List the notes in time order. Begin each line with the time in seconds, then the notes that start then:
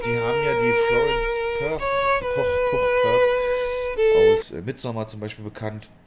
0.00 A#4
1.79 C#5
2.21 B4
3.96 A4